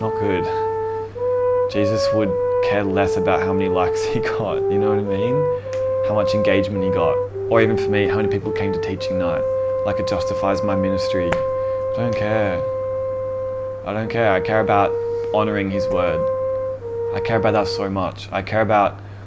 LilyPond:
\new Staff \with { instrumentName = "horn" } { \time 4/4 \tempo 4 = 107 a'2 b'4 cis''4 | b'4 a'2. | g'4 b'4 c''2 | b'4 g'2 a'4 |
c''1~ | c''1~ | c''4 ais'2. | c''2 ais'2 | }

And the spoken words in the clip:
not good. Jesus would care less about how many likes he got. You know what I mean? How much engagement he got, or even for me, how many people came to teaching night. Like it justifies my ministry. I don't care. I don't care. I care about honoring his word. I care about that so much. I care about